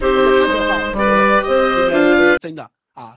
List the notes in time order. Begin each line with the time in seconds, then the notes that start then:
0.00 C4 D#4 G4 C5
0.46 G#3 C5
0.92 G3 G4 B4 D5
1.43 C4 C5 D#5
1.91 D4 F4 F5
2.17 B4